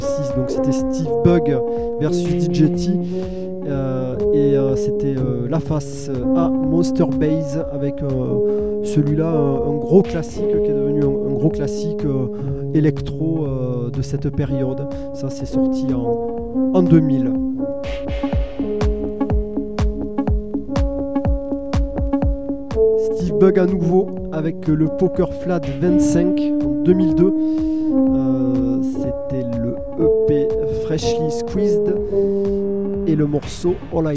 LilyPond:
\new Staff \with { instrumentName = "tuba" } { \time 4/4 \tempo 4 = 58 cis'8 c'8 ais4 f4 fis4 | gis4 cis4 c'4 cis'4 | gis4 ais4 gis2 | cis2 cis'4 c'8 ais8 |
c'4 cis'4 gis2 | cis'2 a8 gis8 fis4 | cis'4 d'4 dis'4 c'4 | cis'4 a4 ais8 gis8 g4 | }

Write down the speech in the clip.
6, donc c'était Steve Bug versus DJT. Euh, et c'était la face A Monster Base avec celui-là un, gros classique qui est devenu un, gros classique électro de cette période. Ça c'est sorti en, en 2000. Bug à nouveau avec le Poker Flat 25 en 2002. Euh, C'était le EP Freshly Squeezed et le morceau All